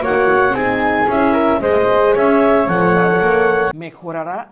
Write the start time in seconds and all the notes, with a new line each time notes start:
0.00 A#3 F#4 C#5 F#5
0.52 C4 D#4 G#4 G#5
1.07 C#4 E4 E5
1.32 A#4
1.60 G#3 G#4 C5 D#5
2.13 C#4 C#5 E5
2.67 F3 A4 F#5
3.21 A#3